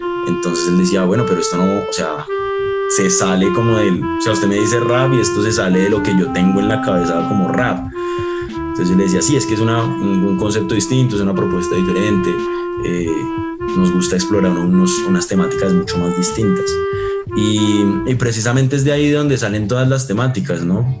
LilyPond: \new Staff \with { instrumentName = "clarinet" } { \time 4/4 \tempo 4 = 106 f'2 a'2 | g'2 f'4 e'4 | f'2 dis'8 d'8 c'4~ | c'2 f'4 e'4~ |
e'1 | f'2. e'4 | f'4 e'4 f'4 g'4 | a'4 g'4. f'8 e'4 | }